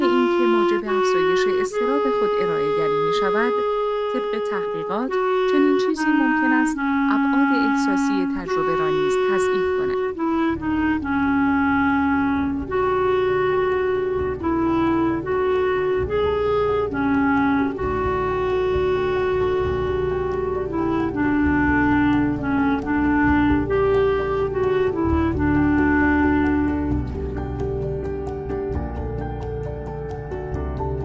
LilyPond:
\new Staff \with { instrumentName = "clarinet" } { \time 4/4 \tempo 4 = 71 f'4 fis'4 gis'2~ | gis'2 fis'4 dis'4 | cis'2 fis'2 | e'8 dis'8 cis'2 fis'4~ |
fis'4 e'4 fis'4 gis'4 | cis'4 fis'2.~ | fis'8 e'8 d'4. cis'8 d'4 | g'4 fis'8 e'8 d'2 | }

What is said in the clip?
اینکه موجب افزایش استراب خود ارائه گری می شود طبق تحقیقات چنین چیزی ممکن است ابعاد احساسی تجربه را نیز تضعیف کند.